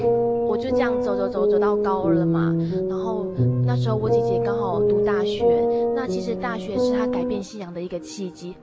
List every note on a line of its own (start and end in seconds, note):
0.00 0.67 A#3
0.69 1.34 B3
1.34 2.01 G#3
2.03 2.69 E3
2.69 3.36 F#3
3.37 4.04 B2
4.07 4.71 A#3
4.71 5.38 G#3
5.39 6.06 A#3
6.06 6.73 F#3
6.74 7.41 B3